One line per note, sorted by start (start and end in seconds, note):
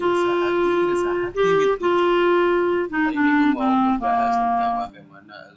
0.00 1.32 F4
1.34 1.78 G4
1.80 2.89 F4
2.89 3.11 D#4
3.13 3.56 D4
3.56 3.99 C4
3.99 4.88 A#3